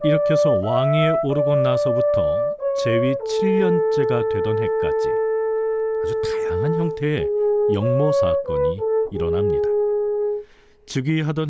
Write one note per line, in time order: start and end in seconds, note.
0.00 0.63 D5
0.63 1.28 E5
1.29 2.58 D5
2.58 3.20 C#5
3.20 7.11 A4
7.15 7.79 G#4
7.79 8.44 C#5
8.44 8.77 B4
8.78 9.10 A4
9.14 10.44 G#4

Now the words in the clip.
일으켜서 왕위에 오르고 나서부터 재위 7년째가 되던 해까지 아주 다양한 형태의 영모 사건이 일어납니다. 즉위하던